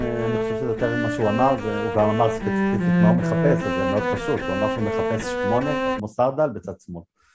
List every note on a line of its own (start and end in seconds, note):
0.00 0.79 A3
0.80 1.20 D4
1.21 1.59 C4
1.59 1.99 A#3
2.00 2.40 A3
2.41 2.79 G3
2.79 3.19 F3
3.20 3.60 E3
3.60 3.98 C4
3.98 4.17 B3
4.17 4.37 A#3
4.40 4.79 C4
4.79 5.19 A3
5.22 5.62 B3
5.62 6.00 C4